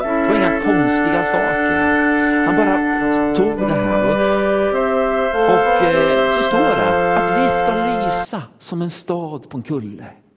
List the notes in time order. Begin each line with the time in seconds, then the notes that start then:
0.00 C#4 E4 A4 E5
0.61 D4 F#5
2.99 D3
3.57 G3 B4 D5
4.14 G4
4.70 C4 C5 E5
5.31 A3 A4 F5
5.64 B3
5.90 C4 G4 E5
6.50 F3 A4 F5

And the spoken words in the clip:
Det var inga konstiga saker. Han bara tog det här och, och eh, så står det att vi ska lysa som en stad på en kulle.